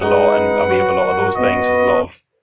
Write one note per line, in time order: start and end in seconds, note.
0.00 0.68 G#3
0.00 0.69 D#4
0.00 1.03 B4
0.00 1.34 F#5
0.68 1.36 F#3
0.68 2.05 F#4
1.03 1.37 A#4
1.34 2.05 B3
1.34 2.05 B4
1.34 2.02 D#5